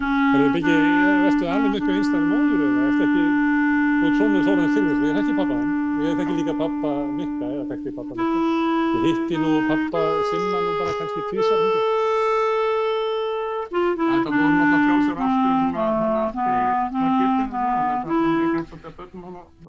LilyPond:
\new Staff \with { instrumentName = "clarinet" } { \time 4/4 \tempo 4 = 103 cis'4 d'4. cis'8 d'4~ | d'1~ | d'1~ | d'2 e'2 |
dis'4 gis'2~ gis'8 a'8~ | a'2.~ a'8 f'8 | e'8 d'4. c'4 a4 | b4 c'4 b4 e'4 | }